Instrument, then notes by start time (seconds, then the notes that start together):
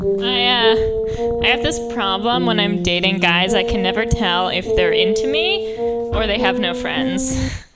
tuba
0.00 G3
0.58 A3
1.16 A#3
2.32 F3
3.45 A#3
4.65 A3
5.76 A#3
6.36 B3
6.95 C4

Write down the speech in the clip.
I uh, I have this problem when I'm dating guys. I can never tell if they're into me or they have no friends.